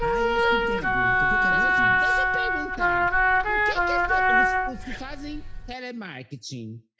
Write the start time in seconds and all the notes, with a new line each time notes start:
0.00 A#4
0.82 F#4
2.78 F4
3.10 F#4
3.44 G#4
3.75 F4
4.08 F#4